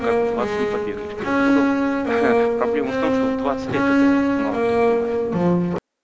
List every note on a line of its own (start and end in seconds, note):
0.00 0.38 A#3
0.38 1.21 G#3
1.24 2.05 C#4
2.05 2.86 A#3
2.86 3.68 C4
3.72 4.52 C#4
4.52 5.33 A#3
5.33 5.74 F3